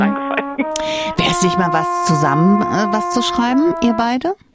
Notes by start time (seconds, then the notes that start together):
0.00 C#4
0.59 D#4
1.17 F4
3.49 E4